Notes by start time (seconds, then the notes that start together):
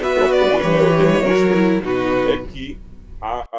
0.00 B3 F#4 B4 E5
0.32 D5
0.61 E3 G4 C#5
1.20 F#3 F#4 A#4
1.53 E4
1.82 B2 D#4 F#4 B4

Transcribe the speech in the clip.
é, propõe, né, ou demonstra, é que a,